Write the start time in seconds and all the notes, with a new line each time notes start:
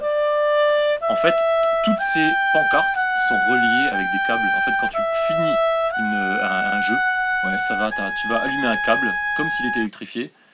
0.00 D5
1.00 E5
1.98 G5
2.95 F#5
3.92 G5
4.93 E5
5.91 F#5
7.90 G#5